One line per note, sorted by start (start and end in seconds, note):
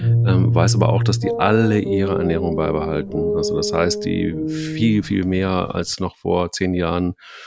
0.00 1.22 A#2
1.22 1.83 A#3
1.83 3.06 G3
3.11 4.29 G#3
4.29 4.90 D#3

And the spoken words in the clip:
Ähm, weiß aber auch, dass die alle ihre Ernährung beibehalten. Also das heißt, die viel, viel mehr als noch vor zehn Jahren